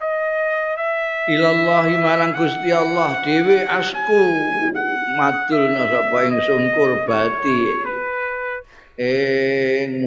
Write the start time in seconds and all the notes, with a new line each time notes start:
0.00 D#5
0.76 E5
2.34 F#5
3.93 G#5
4.74 F#5
5.51 E5
6.29 D#5
7.07 C#5
7.84 B4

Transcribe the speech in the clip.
Ilallahi marang Gusti Allah dhewe asku madulna sapa ingsun kurbati ing